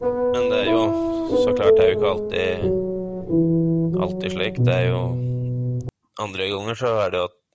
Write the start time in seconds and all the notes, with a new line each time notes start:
0.01 B3
0.65 E4
1.31 B3
1.62 A3
1.93 G#3
2.61 F#3
3.29 E3
3.91 F#3
4.57 B2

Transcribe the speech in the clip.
Men det er jo så klart det er jo ikke alltid alltid slik. Det er jo Andre ganger så er det jo at,